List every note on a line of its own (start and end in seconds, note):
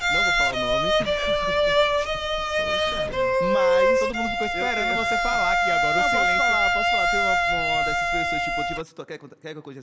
0.00 0.52 F5
0.52 1.04 D#5
1.05 2.05 D5
2.05 3.08 D#5
3.11 4.13 C5
4.13 8.78 F5